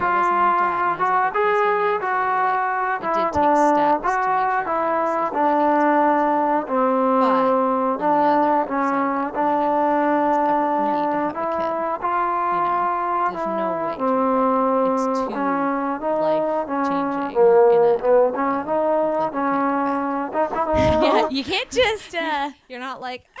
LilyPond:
\new Staff \with { instrumentName = "trombone" } { \time 4/4 \tempo 4 = 90 f'4. fis'8 gis'4 fis'4~ | fis'8 e'8 d'4 fis'4 e'4 | d'2 c'2 | d'4 cis'4 d'2~ |
d'4 e'4 f'2 | e'4 c'2 cis'4 | dis'4 cis'4 ais4 b8 cis'8 | dis'4 cis'4. dis'16 e'16 dis'4 | }